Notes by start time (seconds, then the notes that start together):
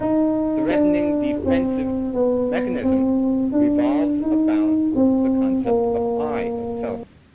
0.00 D#4
0.70 D4
1.44 C4
2.13 B3
2.82 C4
3.51 D4
4.21 D#4
4.95 C4
5.65 A#3